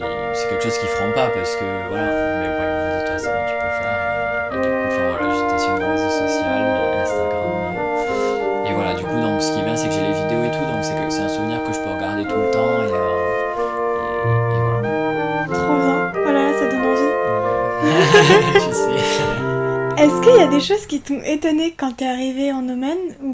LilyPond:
<<
  \new Staff \with { instrumentName = "trumpet" } { \time 4/4 \tempo 4 = 93 f''2. g''4~ | g''4 f''2 dis''4 | f''4 g''2 f''4~ | f''2 g''2~ |
g''2. f''4 | dis''4 d''2 g''4 | f''4 dis''2 d''4 | c''4 ais'2 a'4 | }
  \new Staff \with { instrumentName = "horn" } { \time 4/4 d''2. dis''4~ | dis''4 d''2 c''4 | ais'2 c''2 | ais'1~ |
ais'2. c''4~ | c''4 ais'2. | a'4 ais'4 c''4. ais'8~ | ais'8 a'4. g'4 f'4 | }
  \new Staff \with { instrumentName = "trombone" } { \time 4/4 ais'1~ | ais'2. g'4 | f'4 dis'2. | d'8 c'8 d'4 dis'2~ |
dis'2. c'4 | f'2. dis'8 d'8 | c'4 g'4 f'2~ | f'8. dis'16 d'4 e'4 c'4 | }
  \new Staff \with { instrumentName = "tuba" } { \time 4/4 ais2. dis'4~ | dis'4 ais2 c'4 | d'4 dis'8 d'8 c'8 ais8 gis8 f8 | ais8 gis8 g8 f8 dis2~ |
dis4 dis'2 a4~ | a4 ais4 ais,4 dis4 | f4 g4 a4 ais4 | f4 g4 c4 f4 | }
>>